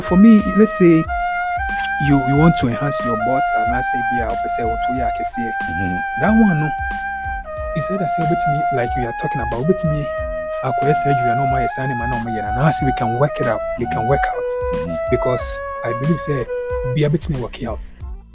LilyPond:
\new Staff \with { instrumentName = "flute" } { \time 4/4 \tempo 4 = 113 dis''2 f''4 g''4 | f''4 dis''4 f''4 g''4 | f''2 g''2~ | g''2 dis''4 f''4~ |
f''8 fis''8 gis''4 dis''2 | f''2 gis''4 fis''4~ | fis''4 dis''8 e''8 fis''4 b'4 | e''4 cis''2 b'4 | }